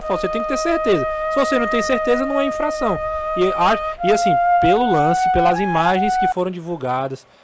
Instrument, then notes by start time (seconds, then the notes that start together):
flute
0.00 D#5
3.97 F5
4.74 F#5
5.53 G#5
5.93 F#5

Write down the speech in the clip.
falta. Você tem que ter certeza. Se você não tem certeza, não é infração. E, e assim, pelo lance, pelas imagens que foram divulgadas,